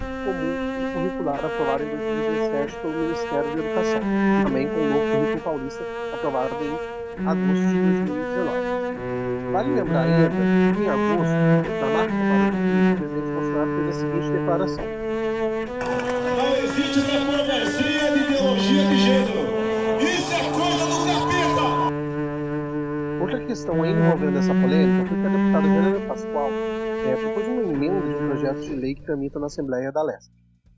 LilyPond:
\new Staff \with { instrumentName = "cello" } { \time 4/4 \tempo 4 = 67 c'4. ais8 a4 ais4 | a8 g8 a4 ais2 | fis4 b4 b,4 e8 fis8 | gis8 e8 a8 g8 fis8 d4.~ |
d8 a4 b4 cis'4 d'8~ | d'8 g4 a4 d4.~ | d2~ d8 e8 fis4 | g4 a2 d4 | }